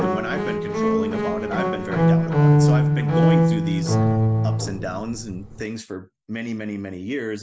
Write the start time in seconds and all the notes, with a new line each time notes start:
0.00 F#3
0.35 G#3
0.74 A3
1.14 G#3
1.54 F#3
1.94 E3
2.32 D3
3.09 E3
3.87 A2